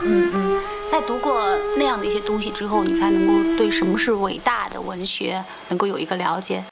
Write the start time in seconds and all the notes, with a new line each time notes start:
0.00 F4
0.31 G4
0.64 G#4
2.73 E4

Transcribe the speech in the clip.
嗯嗯，在读过那样的一些东西之后，你才能够对什么是伟大的文学能够有一个了解。